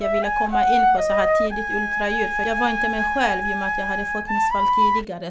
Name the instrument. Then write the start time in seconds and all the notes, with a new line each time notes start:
flute
0.00 E5
0.22 G#5
0.50 F#5
0.97 D#5
1.50 G#5
4.26 A5
4.50 B5